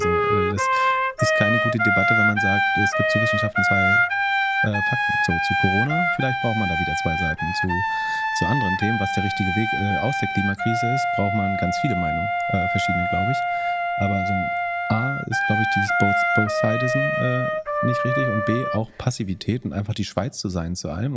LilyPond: \new Staff \with { instrumentName = "trumpet" } { \time 4/4 \tempo 4 = 102 gis'4 c''4 dis''4 f''4 | g''4 dis''4 f''4 g''4 | gis''4 g''4 f''8 g''4.~ | g''8 gis''8 a''2 g''4~ |
g''2 f''2~ | f''1~ | f''2 g''4 f''4 | dis''2 d''2 | }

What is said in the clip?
So, äh, das ist keine gute Debatte, wenn man sagt, es gibt zu Wissenschaften zwei äh, Fakten. So, zu Corona, vielleicht braucht man da wieder zwei Seiten. Zu, zu anderen Themen, was der richtige Weg äh, aus der Klimakrise ist, braucht man ganz viele Meinungen, äh, verschiedene, glaube ich. Aber so ein A ist, glaube ich, dieses Both, Both Sidism äh, nicht richtig und B auch Passivität und einfach die Schweiz zu sein zu allem.